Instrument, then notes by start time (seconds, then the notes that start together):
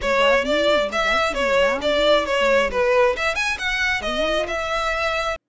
violin
0.01 C#5
0.44 D5
0.92 E5
1.34 C#5
1.81 D5
2.25 C#5
2.71 B4
3.16 E5
3.35 G#5
3.58 F#5
4.01 D#5
4.47 E5